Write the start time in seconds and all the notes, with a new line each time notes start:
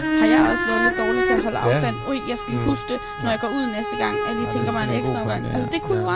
0.00 D#4
0.47 F4
0.91 F#4
1.39 G#4